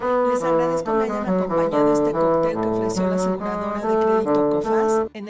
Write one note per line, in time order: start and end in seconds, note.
0.00 0.39 B3
0.39 0.82 E3
0.85 1.06 A3
1.07 1.26 G#3
1.26 1.47 F#3
1.48 1.69 E3
1.70 2.12 D3
2.12 2.52 E3
2.52 2.94 A2
2.95 3.37 F#3
3.39 3.81 G#3
3.81 4.23 A3
4.23 4.63 D3
4.63 5.05 A3